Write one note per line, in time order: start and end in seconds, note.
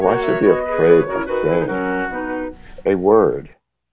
0.00 0.42 A#3
0.00 0.64 F#4
0.00 0.62 C#5
0.00 0.21 F#5
0.21 0.42 E5
0.43 0.84 B3
0.43 0.85 D#5
0.65 1.06 G#4
0.65 1.06 B4
0.84 1.04 E3
0.84 1.25 C#5
1.06 1.27 C#3
1.06 1.15 F#4
1.06 1.25 A#4
1.15 1.26 E4
1.25 1.46 D#3
1.25 1.46 F#4
1.25 1.45 B4
1.25 1.66 B4
1.46 1.66 E3
1.46 1.58 E4
1.46 1.67 G#4
1.58 1.68 D#4
1.66 2.08 F#3
1.66 2.09 C#4
1.66 2.48 F#4
1.66 2.08 A#4
2.08 2.49 B2
2.08 2.51 D#4
2.08 2.53 B4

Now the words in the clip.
why should be afraid of saying a word?